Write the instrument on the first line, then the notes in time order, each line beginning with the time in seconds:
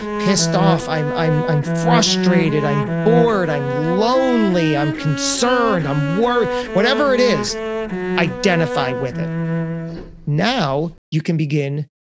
cello
0.00 G#3
0.37 E3
0.79 B3
1.65 E3
2.05 F#3
2.46 G#3
2.87 E3
3.30 B3
4.12 E4
4.52 D#4
4.97 C#4
5.38 C4
5.82 C#4
6.23 B3
6.66 A3
7.05 G#3
7.48 A3
7.90 F#3
8.28 B3
9.12 E3